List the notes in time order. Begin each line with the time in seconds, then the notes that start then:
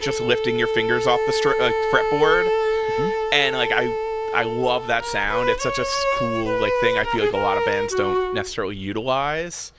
0.00 A4
4.98 A#4
5.29 B4
5.58 C#5
6.45 B4
7.03 A#4
7.20 G#4
7.32 A#4
7.89 F#4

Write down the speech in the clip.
just lifting your fingers off the str- uh, fretboard. Mhm. And like I I love that sound. It's such a cool like thing. I feel like a lot of bands don't necessarily utilize.